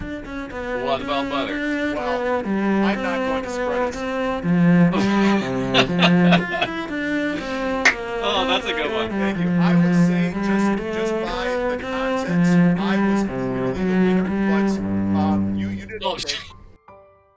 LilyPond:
\new Staff \with { instrumentName = "cello" } { \time 4/4 \tempo 4 = 122 d'8 cis'8 b4 cis'4 d'4 | b4 g4 c'4 b4 | c'4 f4 g4 c4 | f4 f'8 e'8 d'4 c'4 |
ais4 c'8 ais8 a8 g8 f4~ | f4 g4 a4 b4 | c'4 f4 g4 c4 | fis4 g4 g,2 | }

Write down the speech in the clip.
What about butter? Well, I'm not going to spread it. oh, that's a good one. Thank you. I would say just just by the content, I was clearly the winner, but um, you you did Oh, okay.